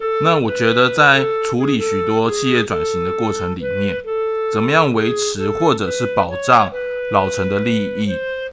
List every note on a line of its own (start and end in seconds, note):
0.00 0.42 A4
0.46 1.12 B4
1.12 1.57 A4
1.57 1.77 G#4
1.77 2.21 A4
2.24 2.68 G#4
2.68 3.57 A4
3.59 4.04 B4
4.04 4.93 A4
4.93 5.35 G#4
5.35 5.80 A4
5.83 6.28 B4
6.28 6.72 C#5
6.72 8.06 B4
8.06 8.51 C5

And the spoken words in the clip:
那我觉得在处理许多企业转型的过程里面，怎么样维持或者是保障老陈的利益，